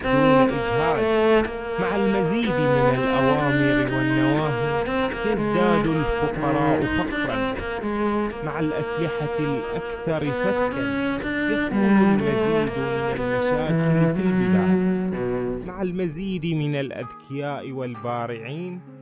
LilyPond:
\new Staff \with { instrumentName = "cello" } { \time 4/4 \tempo 4 = 123 c'4 ais4 a4 ais4~ | ais4 b4 c'4 d'4 | dis'4 ais4 c'8 ais8 gis4 | ais4 dis4 dis'8 d'8 c'8 ais8 |
gis4 ais2.~ | ais4 b4 cis'4 d'4 | g4 a4 ais4 b4 | e4 fis2 b,4 | }